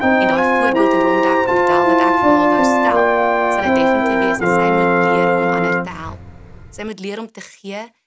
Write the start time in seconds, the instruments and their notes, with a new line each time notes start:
0.00 tuba C4, trombone D#4, horn C5, trumpet G5
0.36 trombone F4, trumpet G#5
0.72 tuba E4, trombone G4, trumpet A#5
1.47 trombone F4, tuba F4, trumpet A5
1.83 tuba E4
2.21 tuba D4, horn D5
2.57 tuba C4
2.90 tuba A#3, trumpet G5
3.64 tuba C4, trombone E4, horn C5
4.01 horn A#4
4.39 tuba F3, trombone C4, horn A4, trumpet F5